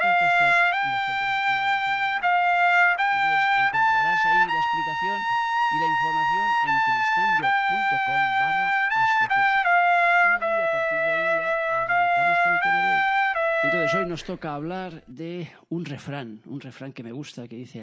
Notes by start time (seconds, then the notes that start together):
0.00 F5
0.72 G5
2.22 F5
2.98 G5
3.73 A5
4.47 A#5
6.66 A5
7.42 G5
8.90 A5
9.29 G5
9.64 F5
10.40 E5
11.88 F5
12.61 G5
13.34 E5